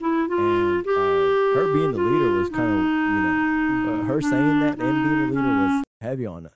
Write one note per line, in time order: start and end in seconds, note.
0.00 0.28 E4
0.28 0.84 F4
0.84 1.94 G4
1.94 2.50 F4
2.50 4.18 D#4
4.18 4.74 D4
4.76 5.31 D#4
5.31 5.84 C#4